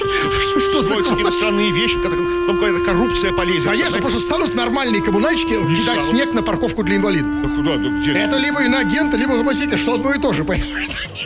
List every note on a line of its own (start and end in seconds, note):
0.00 0.94 G4
0.94 4.81 F4
4.83 6.76 E4
6.78 10.89 D4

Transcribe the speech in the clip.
Что, что за какие-то странные вещи, там какая-то коррупция полезет. Конечно, просто станут нормальные коммунальщики кидать станут. снег на парковку для инвалидов. да куда, да где? Это либо иноагенты, либо гомосеки, что одно и то же. Поэтому-